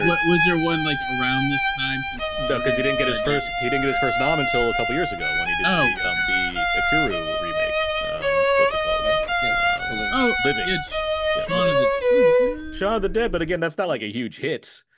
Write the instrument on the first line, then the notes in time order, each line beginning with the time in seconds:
violin
0.00 G#5
0.54 G5
2.19 D#5
3.29 F5
5.20 F#5
5.45 G#5
5.96 F#5
6.55 F5
7.10 D#5
8.21 C#5
8.71 D#5
9.28 F5
9.79 F#5
10.91 D#5
11.48 C#5
12.00 B4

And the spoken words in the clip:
Or? What, was there one like around this time? Some no, because he didn't get his first. He didn't get his first nom until a couple years ago when he did oh, the um, the Ikiru remake. Um, what's it called? Uh, yeah, um, live. Oh, living. Yeah, Yeah. Shaun of the Shaun of the Dead. Shaun of the Dead, but again, that's not like a huge hit.